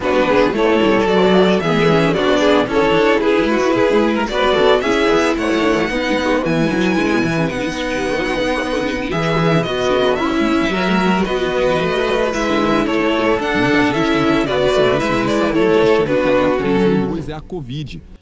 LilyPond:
<<
  \new Staff \with { instrumentName = "violin" } { \time 4/4 \tempo 4 = 112 b'4 cis''4 d''4 e''4 | d''4 cis''4 b'2 | d''4 e''4 fis''2 | gis''2 fis''2~ |
fis''4 e''4 dis''4 e''4~ | e''4 dis''2 e''4 | cis''4 fis''4 e''4 d''4 | e''8 d''8 cis''4 b'4 a'4 | }
  \new Staff \with { instrumentName = "violin" } { \time 4/4 fis'8 gis'8 a'2 gis'4 | fis'8 gis'8 a'4 gis'8 fis'8 gis'8. ais'16 | b'8 a'8 gis'4 cis''4 b'4~ | b'1~ |
b'1 | ais'4 b'2. | a'2. b'4~ | b'4 a'4 fis'2 | }
  \new Staff \with { instrumentName = "viola" } { \time 4/4 d'4 e'4 fis'4 b8 cis'8 | d'4 e'2. | fis'4 e'2 dis'4 | e'2 dis'2~ |
dis'4 gis'4 fis'4 e'4 | fis'2. e'4~ | e'4 d'4 e'4 fis'4 | e'2 d'4 cis'4 | }
  \new Staff \with { instrumentName = "cello" } { \time 4/4 b4 a8 g8 fis4 e4 | b4 cis'8 d'8 e'2 | b4 cis'8 b8 a4 b4 | e8 fis8 gis8 e8 b2~ |
b4 e4 b4 cis'4 | fis4 b4 a4 gis4 | a4 d'4 cis'4 b8 a8 | gis4 a4 b4 fis4 | }
>>